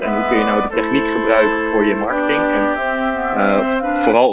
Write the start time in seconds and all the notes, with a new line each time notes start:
0.00 G#3 B3 B4 E5
0.35 D5
0.69 A3 E4 A4 C5
2.07 B3 D4 G4 D5
2.75 C4 E5
3.13 B3
3.48 C4 C5
3.78 D4 B4 F5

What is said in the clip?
En hoe kun je nou de techniek gebruiken voor je marketing? En uh, vooral